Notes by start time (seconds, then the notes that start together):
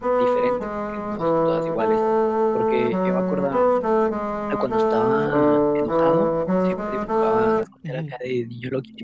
0.01 B3
0.59 G#3
1.18 E3
1.77 A3
2.91 F#3
3.51 B3
3.82 A3
4.10 G#3
4.69 A3
5.29 D3
5.87 E3
6.47 F#3
6.76 G#3
7.07 A3